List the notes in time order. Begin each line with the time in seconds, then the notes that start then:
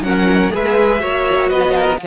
0.00 F#3 C#4 A#4 F#5
0.50 G#3 G#4 B4 E5
0.99 A#3 F#4 C#5
1.49 B3 B4 D#5
1.75 A#4